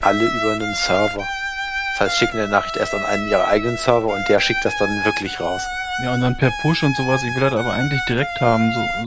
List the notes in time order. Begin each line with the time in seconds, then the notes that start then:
0.02 E5
0.59 F5
1.18 G5
2.04 F5
2.31 E5
4.08 F5
4.37 G5
4.65 G#5
5.24 F#5
6.41 G#5
7.56 F#5
8.17 F5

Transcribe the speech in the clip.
alle über einen Server. Das heißt, schicken eine Nachricht erst an einen ihrer eigenen Server und der schickt das dann wirklich raus. Ja, und dann per Push und sowas. Ich will das aber eigentlich direkt haben, so,